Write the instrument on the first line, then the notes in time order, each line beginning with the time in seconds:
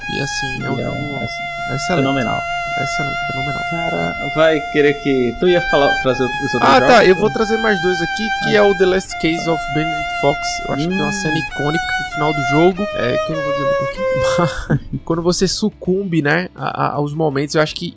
violin
0.00 G#5
0.60 F5
5.45 G5
6.08 G#5
7.24 G5
9.10 F5
10.89 G#5
11.50 F#5
12.10 F5
12.76 D#5
13.33 C#5
13.95 C5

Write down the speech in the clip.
E assim, é um jogo é, assim, excelente. Fenomenal. Excelente, fenomenal. Cara, vai querer que. Tu ia falar, trazer os outros Ah, jogos, tá. Eu vou trazer mais dois aqui, que ah. é o The Last Case of Benedict Fox. Eu acho hum. que tem uma cena icônica no final do jogo. É, que eu não vou dizer muito aqui. Mas quando você sucumbe, né, a, a, aos momentos, eu acho que.